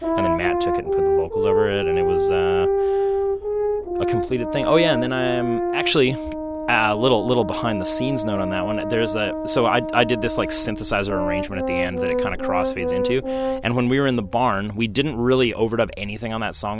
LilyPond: \new Staff \with { instrumentName = "horn" } { \time 4/4 \tempo 4 = 141 e'4 f'4 g'4 a'4 | g'1 | gis'4 f'4 dis'2 | f'2 dis'2~ |
dis'1~ | dis'1~ | dis'2 d'4 c'4 | b4 c'4 b4 c'4 | }